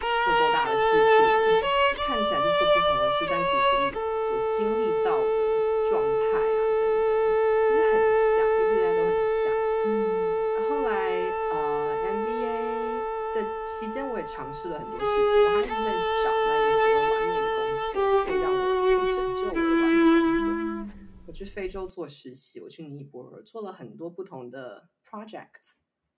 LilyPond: \new Staff \with { instrumentName = "violin" } { \time 4/4 \tempo 4 = 92 ais'4 a'4. cis''8 d''4~ | d''4 cis''4 a'2~ | a'1~ | a'1~ |
a'1~ | a'2. gis'4 | a'2.~ a'8 g'8 | fis'2 e'2 | }